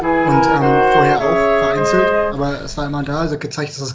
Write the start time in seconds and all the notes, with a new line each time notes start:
0.00 E3 E4 G#4 G#5
0.31 A#4
0.57 D#3 F#4 C5 F#5
1.18 C#3 G#4 C#5 E5
1.75 G#3 C5 D#5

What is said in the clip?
und ähm, vorher auch vereinzelt, aber es war immer da, also gezeigt, dass er es